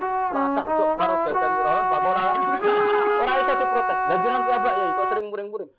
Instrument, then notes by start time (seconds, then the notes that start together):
trombone
0.00 F#4
0.32 C#4
0.66 D#4
0.98 E4
1.33 F#4
2.61 G#4
3.26 F#4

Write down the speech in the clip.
Lah tak kok paro dada miroran bakola. Ora iso diprotes. Lah jenengan piyambak ya kok sering muring-muring.